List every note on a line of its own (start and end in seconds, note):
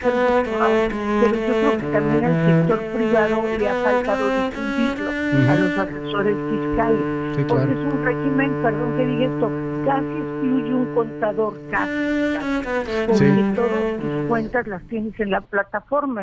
0.01 0.45 B3
0.45 0.90 A3
0.91 1.34 G#3
1.34 1.79 A3
1.80 2.23 D3
2.23 2.68 E3
2.72 3.59 A3
3.59 4.05 B3
4.05 4.50 C4
4.54 4.96 C#4
4.96 5.86 D4
5.89 11.75 D3
11.76 12.41 D4
12.41 12.63 C#4
12.64 12.86 B3
12.86 13.08 A3
13.10 13.55 G3
13.55 13.98 A3
13.98 14.44 D3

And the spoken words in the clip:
ser mucho más. Pero yo creo que también al sector privado le ha faltado difundirlo a los asesores fiscales, porque es un régimen, perdón que diga esto, casi excluye un contador, casi, casi porque todas tus cuentas las tienes en la plataforma,